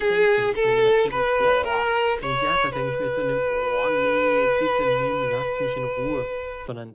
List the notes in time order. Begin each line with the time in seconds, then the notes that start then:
0.00 G#4
0.55 A4
1.11 B4
1.64 A#4
2.22 C#5
2.71 B4